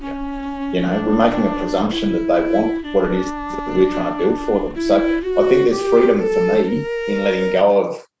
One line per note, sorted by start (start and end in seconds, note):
0.00 0.91 C#4
0.91 1.87 D4
1.92 2.83 E4
2.83 4.74 D4
4.75 5.22 E4
5.22 5.70 F#4
5.70 6.18 G4
6.19 6.66 A4
6.66 7.61 A#4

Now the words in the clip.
Yeah. You know, we're making a presumption that they want what it is that we're trying to build for them. So I think there's freedom for me in letting go of